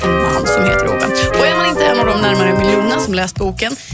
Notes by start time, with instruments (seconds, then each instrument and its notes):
0.00 tuba C4, trombone G4, horn C5, trumpet D#5
0.42 tuba B3, trombone G#4, horn D5, trumpet F5
0.66 trombone G4
0.86 tuba C4, horn C5, trumpet D#5
1.08 trumpet D5
1.30 tuba F3, trombone G#4, trumpet D#5
1.53 trombone F4
1.73 tuba G3, trombone D4, horn B4, trumpet D5
1.96 trombone D#4
2.09 trombone F4
2.19 tuba C3, trombone D#4, horn G4, trumpet C5
2.64 tuba C4
2.86 horn A4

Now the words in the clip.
En man som heter Ove. Och är man inte en av de närmare miljonen som läst boken,